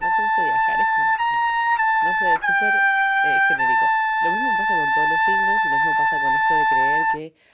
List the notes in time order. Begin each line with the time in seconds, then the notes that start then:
0.00 A5
1.18 A#5
1.78 A5
2.41 G5
3.58 A5